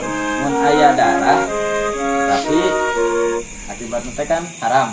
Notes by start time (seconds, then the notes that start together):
0.00 G#3 D#4 C5 G#5
0.47 A#3 C#4 A#4 F#5
0.72 C4 D#4
0.97 C#4 F4 G#4 F5
1.22 F#4 A#4
1.45 G#3 G#4 C5 D#5
1.91 C#4 C#5
1.98 F5
2.42 D#4 F#4 A#4 D#5
2.93 A#3 F4 C#5